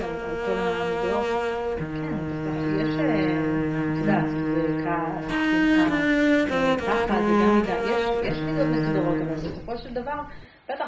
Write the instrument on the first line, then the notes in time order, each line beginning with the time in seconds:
cello
0.00 A#3
1.79 D#3
5.29 D#4
5.88 D4
6.49 C4
6.78 A#3
7.09 G#3
7.64 A#3
8.28 D#3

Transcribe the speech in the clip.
על, על כל המידות. כן, בסך, יש, אה, את יודעת, זה כעס, קנאה, פחד, זה גם מידה. יש, יש מידות מסודרות, אבל בסופו של דבר, בטח